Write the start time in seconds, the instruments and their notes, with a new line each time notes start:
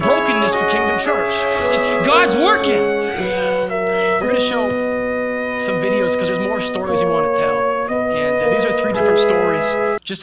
0.00 tuba C#4, trombone E4, horn G#4, trumpet C#5
0.52 trombone F#4, trumpet D#5
1.05 trombone G#4, horn C#5, trumpet E5
1.59 tuba B3
2.09 tuba A#3, trombone C#4, trumpet F#5
2.61 tuba G#3
3.15 tuba F#3, trombone F#4, horn B4
3.69 horn A#4, trumpet E5
4.21 tuba B3, horn B4, trumpet D#5
6.83 tuba A#3, horn C#5, trumpet C#5
7.88 tuba B3, horn B4, trumpet D#5
8.40 tuba A#3
8.93 tuba G#3, trombone G#4, trumpet E5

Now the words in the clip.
brokenness for Kingdom Church. God's working. We're gonna show some videos because there's more stories we wanna tell. And uh, these are three different stories just